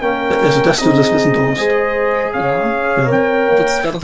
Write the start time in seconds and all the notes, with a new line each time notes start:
0.00 A#3 C#4 A#4 G5
0.77 C4 D#4 G#4 D#5
1.57 G#3 G#4 C5
2.32 C#4 C#5 F5
3.05 C4 A#4 G5
3.47 A#3